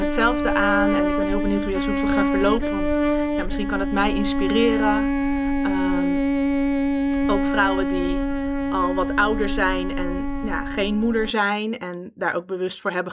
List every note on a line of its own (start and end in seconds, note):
0.00 1.73 D4
1.73 2.60 C#4
2.60 3.47 D4
3.48 11.30 C#4